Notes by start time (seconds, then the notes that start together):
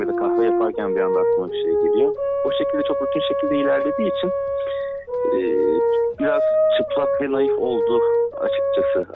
0.00 F4
0.73 A#4
1.47 G#4
2.15 C#5
5.07 B4
5.41 A#4
6.18 D#5
6.87 C#5
7.25 G#4
7.58 A#4
8.32 C#5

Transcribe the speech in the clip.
Ya da kahve yaparken bir anda aklıma bir şey geliyor. O şekilde çok rutin şekilde ilerlediği için e, biraz çıplak ve naif oldu açıkçası.